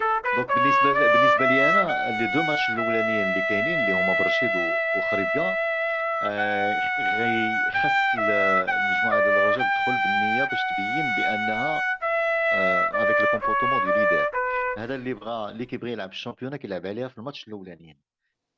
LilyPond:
\new Staff \with { instrumentName = "trumpet" } { \time 4/4 \tempo 4 = 130 a'8 b'8 cis''4 d''4 e''4 | fis''2 e''2~ | e''1~ | e''4.~ e''16 fis''2~ fis''16~ |
fis''8. g''4 e''4 fis''4 d''16~ | d''8. g''2 fis''4~ fis''16~ | fis''2 e''2 | d''4 cis''4 d''4 b'4 | }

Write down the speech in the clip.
donc بالنسبة. بالنسبة لي أنا les deux matchs الأولانيين اللي كاينين اللي هما برشيد وخريبكا آه غي ال- المجموعة ديال الرجاء تدخل بالنية باش تبين بأنها avec le comportement de leader هذا اللي بغى اللي كيبغي يلعب ال championnat كيلعب عليها في الماتش الأولانيين.